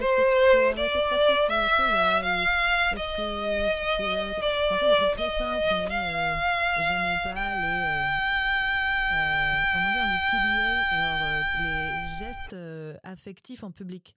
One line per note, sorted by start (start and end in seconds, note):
0.00 0.73 C5
0.76 1.49 D5
1.49 2.22 E5
2.22 2.95 F5
2.96 4.41 D#5
4.41 5.15 D5
5.17 5.89 D#5
5.89 7.35 F5
7.35 12.47 G5